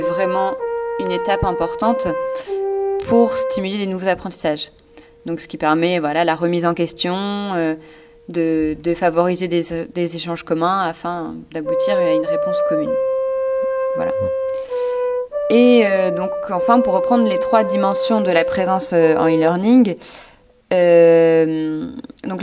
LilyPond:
\new Staff \with { instrumentName = "horn" } { \time 4/4 \tempo 4 = 98 c''4 ais'2 c''4 | g'4 c''4 ais'2~ | ais'1~ | ais'1~ |
ais'2. c''4 | d''4 c''2. | b'4 d''2 c''4~ | c''2. b'4 | }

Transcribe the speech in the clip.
vraiment une étape importante pour stimuler des nouveaux apprentissages. Donc, ce qui permet voilà, la remise en question, euh, de, favoriser des, des, échanges communs afin d'aboutir à une réponse commune. Voilà. Et euh, donc, enfin, pour reprendre les trois dimensions de la présence euh, en e-learning, donc